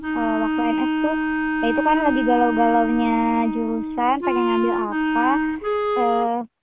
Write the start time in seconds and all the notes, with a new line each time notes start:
0.00 D#4
4.19 F4
4.87 D#4
5.61 G#4